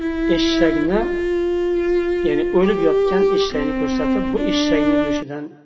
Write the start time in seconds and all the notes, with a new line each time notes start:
0.00 E4
0.90 F4
2.63 G4
3.51 C4
4.36 D4